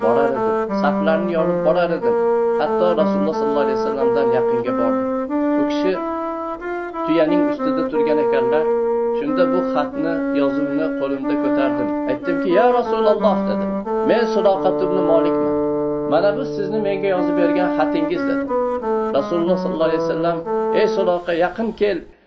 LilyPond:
\new Staff \with { instrumentName = "bassoon" } { \time 4/4 \tempo 4 = 91 ais8 a8 g4 f4 ais4 | a8 g8 a4 ais4 c'4 | d'4 e'4 f'8 e'8 d'8 c'8 | ais2 c'4 cis'4~ |
cis'4 d'4. cis'8 b8 a8 | g4 a4 d2~ | d2 d'4. cis'8 | b8 a8 gis8 fis8 e4 a4 | }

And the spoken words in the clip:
borar edim. Saflarni yorib borar edim. Hatto rasululloh sollallohu alayhi vasallamdan yaqinga bordim. U kishi tuyaning ustida turgan ekanlar shunda bu xatni yozuvni qo'limda ko'tardim. Aytdimki ya rasululloh dedim. Men suroqat ibn molikman. Mana bu sizni menga yozib bergan xatingiz dedim. Rasululloh sollallohu alayhi vasallam ey suroqa yaqin kel.